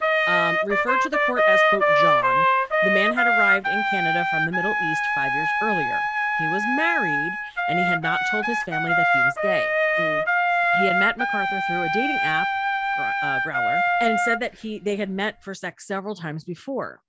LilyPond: \new Staff \with { instrumentName = "trumpet" } { \time 4/4 \tempo 4 = 133 dis''4. d''8 c''8 d''8 dis''4 | d''4 c''4 dis''4 f''4 | g''2 gis''2~ | gis''1~ |
gis''8. f''4 fis''4 gis''8 fis''8 f''16~ | f''8. dis''2 f''4~ f''16~ | f''8. g''2.~ g''16~ | g''2 f''2 | }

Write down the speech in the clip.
Um, referred to the court as, quote, John. The man had arrived in Canada from the Middle East five years earlier. He was married and he had not told his family that he was gay. Mm. He had met MacArthur through a dating app, uh, Growler, and said that he they had met for sex several times before.